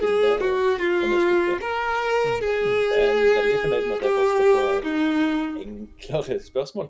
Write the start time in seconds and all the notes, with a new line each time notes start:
0.00 G#4
0.40 F#4
0.79 F4
1.61 A#4
2.40 G#4
4.02 G4
4.82 D#4